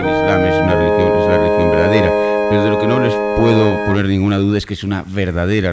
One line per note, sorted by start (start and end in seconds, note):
0.00 0.67 D#3
0.00 3.98 D#4
0.00 0.66 A#4
0.00 0.67 G5
0.67 3.97 G#3
0.67 3.98 C5
0.67 3.97 G#5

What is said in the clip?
el Islam es una religión, es la religión verdadera, pero de lo que no les puedo poner ninguna duda es que es una verdadera